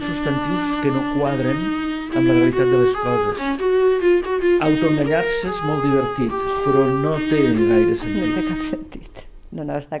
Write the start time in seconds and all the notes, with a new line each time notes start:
0.00 D4
1.25 D#4
2.12 E4
2.52 F#4
2.94 G#4
3.37 C#4
3.59 F#4
4.00 F4
4.25 F#4
4.41 F4
4.61 D#4
5.06 A#4
5.45 G#4
6.29 G4
7.13 D#4
7.56 F4
8.01 D#4